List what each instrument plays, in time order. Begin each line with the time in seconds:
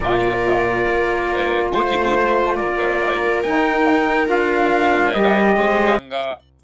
0.00 cello A#2, saxophone F4, viola A#4, trumpet D5
0.87 cello A#3
1.72 cello A3, trumpet C5, viola C5
2.55 cello A#3, viola A#4, trumpet D5
3.42 cello D#4, saxophone D#4, trumpet G5
4.26 cello D4, saxophone F4, trumpet F5
5.13 cello G3, saxophone G4, trumpet D#5
5.56 cello G#3, viola C5